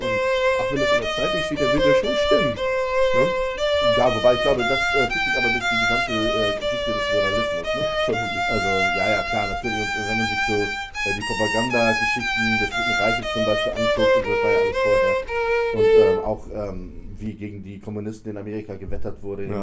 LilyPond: \new Staff \with { instrumentName = "violin" } { \time 4/4 \tempo 4 = 118 c''4. d''8 dis''4 d''8 c''8 | d''4 c''2 d''4 | dis''4 f''4 g''4 f''4 | dis''4 d''2 dis''4 |
f''2. g''4~ | g''4. gis''8 ais''4 gis''4 | g''4 f''4 dis''4 d''8 c''8 | ais'4 c''4 ais'4 a'4 | }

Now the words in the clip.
Und auch wenn das in der Zeitung steht, dann wird das schon stimmen. Ne? Ja, wobei ich glaube, das äh, zieht sich aber durch die gesamte äh, Geschichte des Journalismus, ne? Vermutlich. Also, ja, ja, klar, natürlich. Und äh, wenn man sich so äh, die Propagandageschichten des Dritten Reiches zum Beispiel anguckt und so, das war ja alles vorher. Und ähm, auch ähm, wie gegen die Kommunisten in Amerika gewettert wurde in den äh,